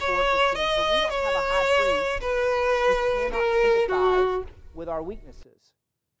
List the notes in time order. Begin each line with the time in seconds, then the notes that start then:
0.00 C#5
0.55 D#5
1.10 C#5
2.21 B4
3.33 A#4
3.88 F#4